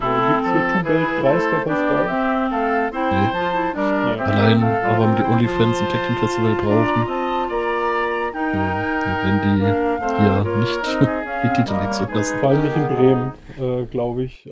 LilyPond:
<<
  \new Staff \with { instrumentName = "flute" } { \time 4/4 \tempo 4 = 144 a'2 b'4 c''4 | d''4 e''4 f''4 g''4 | a''4 d''4 e''4 f''4 | g''4 a''2. |
ais''4 a''4 ais''2 | g''2. f''4~ | f''4 cis''4 dis''4 f''4 | dis''8 cis''8 b'4 ais'8 gis'4. | }
  \new Staff \with { instrumentName = "oboe" } { \time 4/4 e'4 a'4 gis'4 a'4 | g'2 a'4 c''4~ | c''4 ais'4 g'4 a'4 | ais'8 c''2.~ c''8 |
d''4 dis''4 d''2 | ais'1 | c''4 ais'4. gis'4. | ais'4 gis'4 g'4 dis'4 | }
  \new Staff \with { instrumentName = "clarinet" } { \time 4/4 c'2 e'2 | d'4 c'2 e'4 | f'8 e'8 d'4 c'4. f'8~ | f'8 e'8 f'2.~ |
f'1 | dis'2. d'4 | c'4 f'4 dis'4 cis'8 c'8 | ais4 dis'4 cis'8 b4. | }
  \new Staff \with { instrumentName = "bassoon" } { \time 4/4 a4 f4 e4 a4 | b4 c'4 a4 c'4 | f4 g4 c'8 ais8 a8 g16 f16 | c'4 f2 f'4 |
d'4 c'4 ais2 | dis'2. ais4 | a4 ais4 c'4 cis'4 | g4 gis4 dis4 gis,4 | }
>>